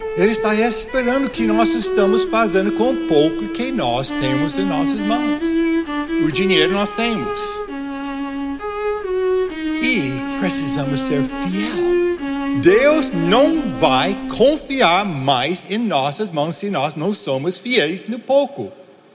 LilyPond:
\new Staff \with { instrumentName = "viola" } { \time 4/4 \tempo 4 = 133 a'2 b'4 e'4 | fis'4 e'2.~ | e'4 d'4 cis'4 d'4 | e'4 d'8 e'8 fis'4 gis'4~ |
gis'4 cis'2 gis'4 | fis'4 dis'4 cis'2 | c'4 cis'8 dis'8 f'4 cis'4 | ais8 c'8 cis'4 c'2 | }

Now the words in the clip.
ele está esperando o que nós estamos fazendo com o pouco que nós temos em nossas mãos. O dinheiro nós temos. E precisamos ser fiel. Deus não vai confiar mais em nossas mãos se nós não somos fiéis no pouco.